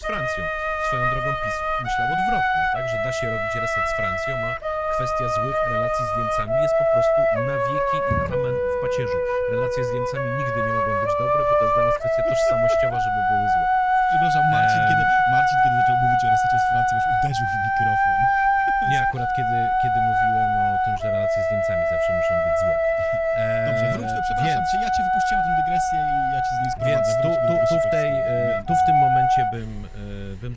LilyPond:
\new Staff \with { instrumentName = "flute" } { \time 4/4 \tempo 4 = 65 dis''2 fis''4 e''4~ | e''4 dis''2 e''4 | cis''4 b'2 cis''4 | d''4 e''4 fis''2~ |
fis''2~ fis''8. g''4~ g''16~ | g''8. fis''2 e''4~ e''16~ | e''2 fis''2~ | fis''4 e''2 fis''4 | }